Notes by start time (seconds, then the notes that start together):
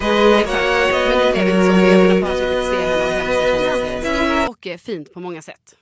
0.00 G#3 G#4 B4 D#5
0.44 A#3 F#4 C#5 F#5
0.91 B3 D#5
1.12 B4
1.33 F#3 A#4 C#5
2.22 B3 B4 D#5
4.01 C#4 E4 E5
4.27 A#4